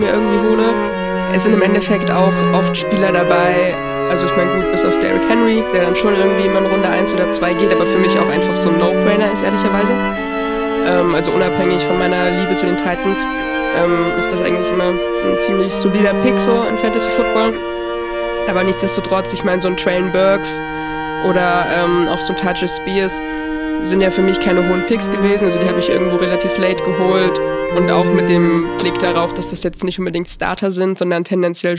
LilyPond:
<<
  \new Staff \with { instrumentName = "violin" } { \time 4/4 \tempo 4 = 65 cis''2. dis''4 | e''2 d''2 | cis''4 d''4 e''2 | f''2 g''4 f''8 dis''8 |
d''4 dis''4 f''4 d''4~ | d''4 g''2.~ | g''2 f''4 dis''4 | d''4 c''2 ais'4 | }
  \new Staff \with { instrumentName = "violin" } { \time 4/4 ais'2 cis''4 c''4 | cis''4 gis'8 ais'8 b'2 | a'2 b'4 a'4~ | a'2 c''2 |
ais'2 c''4 ais'4~ | ais'1~ | ais'2.~ ais'8 c''8~ | c''8 ais'4. a'4 f'4 | }
  \new Staff \with { instrumentName = "viola" } { \time 4/4 f'4 fis'4 gis'4 fis'4 | gis'4 e'4 fis'4 e'4~ | e'4 d'2 cis'4 | d'2 dis'4 f'4~ |
f'4 g'4 f'2~ | f'4 dis'2.~ | dis'2 f'4 g'8 f'8~ | f'4 g'4 f'8. dis'16 d'4 | }
  \new Staff \with { instrumentName = "cello" } { \time 4/4 ais8 gis8 fis4 f4 dis4 | cis4 cis'4 b8 a8 gis4 | a8 g8 fis4 g4 a4 | d4 d'4 c'8 ais8 a4 |
ais4 g4 a4 ais4 | ais,4 dis2.~ | dis4 dis'4 d'4 g8 a8 | ais4 dis4 f4 ais,4 | }
>>